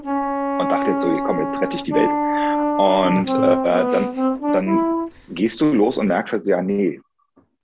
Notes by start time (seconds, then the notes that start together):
0.00 C#4
1.87 D4
3.23 C4
3.68 B3
4.13 C4
4.39 D4
4.63 E4